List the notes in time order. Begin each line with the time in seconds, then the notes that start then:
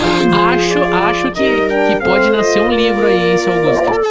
0.00 F3 F4 G#4 C5
0.69 D5
1.35 G3 D#4 A#4 D#5
1.69 D4 G5
1.99 A3 C4 F5
2.06 C5
2.35 F4 D#5
2.68 A#3 A#4 D5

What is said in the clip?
acho, acho que, que pode nascer um livro aí, hein, seu Augusto?